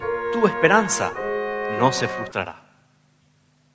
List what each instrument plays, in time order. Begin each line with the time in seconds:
0.00 tuba A#3, trombone F4, horn A#4, trumpet C#5
1.13 tuba G#3, trombone F#4, horn C5, trumpet D#5
1.75 tuba F#3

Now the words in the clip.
tu esperanza no se frustrará.